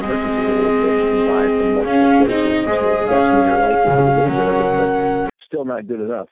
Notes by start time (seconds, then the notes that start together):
0.00 G#3 C4 G#4 D#5
1.84 C#4 F5
2.26 C4 D#4 D#5
2.65 G#3 G#4 C5
3.06 C#4 C#5 F5
3.46 C#4 G#4
3.87 C#3
4.26 F#3 A#4 F#5